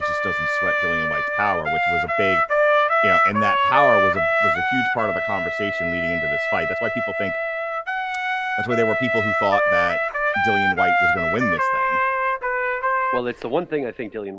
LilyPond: \new Staff \with { instrumentName = "trumpet" } { \time 4/4 \tempo 4 = 145 d''1 | f''4 e''4 d''4 e''4 | cis''4 d''4 e''4 fis''4 | e''1~ |
e''2. fis''4~ | fis''4 e''2 d''4 | e''8 d''8 g''4 f''4 e''8 d''8 | c''2 b'4 c''4 | }